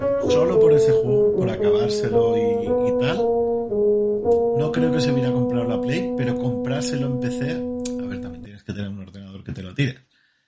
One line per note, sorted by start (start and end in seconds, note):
0.00 0.26 C#4
0.26 0.52 B3
0.52 1.05 A3
1.05 1.32 G#3
1.35 1.58 F#3
1.58 2.11 G#3
2.11 2.65 A#3
2.65 3.16 B3
3.16 3.69 A#3
3.69 4.22 G#3
4.24 4.75 A#3
4.75 8.45 B3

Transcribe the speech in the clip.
solo por ese juego, por acabárselo y, y tal. No creo que se hubiera comprado la Play, pero comprárselo en PC, a ver, también tienes que tener un ordenador que te lo tire.